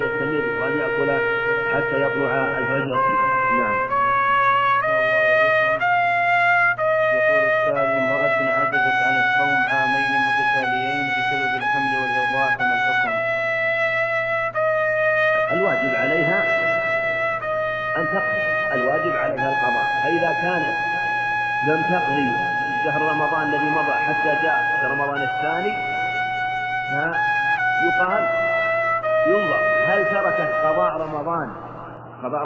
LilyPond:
\new Staff \with { instrumentName = "trumpet" } { \time 4/4 \tempo 4 = 62 ais'2. c''4 | cis''4 dis''4 f''4 dis''4 | e''4 fis''4 gis''4 fis''4 | gis''4 fis''8 e''4. dis''4 |
e''2 dis''2 | gis''1~ | gis''2 fis''2 | gis''8 fis''8 e''4 dis''2 | }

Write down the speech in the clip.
يستمر وأن يأكل حتى يطلع الفجر. نعم. الله إليكم. يقول السائل امرأة عجزت عن الصوم عامين متتاليين بسبب الحمل والإرضاع فما الحكم؟ الواجب عليها أن تقضي. الواجب عليها القضاء. فإذا كانت لم تقضي شهر رمضان الذي مضى حتى جاء رمضان الثاني فيقال ينظر هل تركت قضاء رمضان قضاء